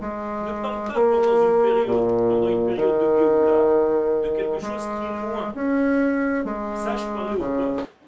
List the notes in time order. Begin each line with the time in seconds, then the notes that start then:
0.00 G#3
0.94 A#3
1.86 A#2
2.76 D#3
4.61 G#3
5.54 C#4
6.44 G#3
7.38 C#3